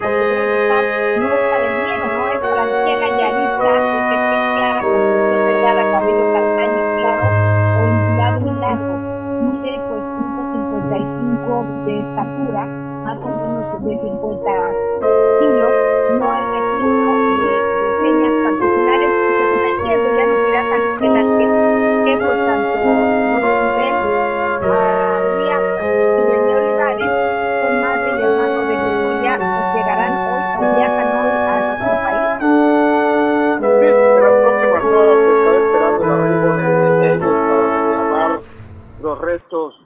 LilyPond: <<
  \new Staff \with { instrumentName = "trumpet" } { \time 4/4 \tempo 4 = 50 dis''4 e''4 fis''4 dis''4 | cis''4 c''2 f''4~ | f''1~ | f''8 dis''4 cis''2 c''8~ |
c''8 cis''4 dis''4 f''4.~ | f''8 dis''2 f''4 fis''8~ | fis''8 a''4 gis''4. fis''4 | e''8 d''8 cis''4 b'4 a'4 | }
  \new Staff \with { instrumentName = "horn" } { \time 4/4 c''4 cis''2 b'4 | ais'4 gis'2.~ | gis'1 | ais'8 c''4 ais'8 a'8 ais'4 a'8~ |
a'8 ais'4 gis'2 cis''8~ | cis''4. c''4 cis''4.~ | cis''4. d''4 e''8 a'4 | b'4 a'4. gis'8 e'4 | }
  \new Staff \with { instrumentName = "trombone" } { \time 4/4 gis'2 fis'2 | dis'2. cis'4~ | cis'2. dis'8 f'8~ | f'1~ |
f'4. dis'4 cis'8 dis'8 f'8~ | f'8 ais'4 gis'2 cis'8~ | cis'8 fis'2 e'8 d'4 | b4 cis'8. d'16 e'8 b8 cis'4 | }
  \new Staff \with { instrumentName = "tuba" } { \time 4/4 gis4 cis'4 ais4 b4 | g4 gis4 gis,4 cis'4~ | cis'4 cis2~ cis8 cis'8~ | cis'8 a4 ais8 c'8 cis'8 dis'8 f'8~ |
f'8 ais4 c'4 cis'8 c'8 ais8 | gis8 fis4 gis4 cis'4 a8 | gis8 fis4 b4 cis'8 d'4 | gis4 a4 e4 a4 | }
>>